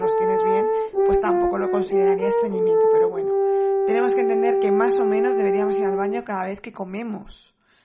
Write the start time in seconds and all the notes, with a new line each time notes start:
0.00 A4
0.93 G4
1.24 F4
1.56 F#4
1.89 G4
2.18 A#4
2.50 A4
3.12 G4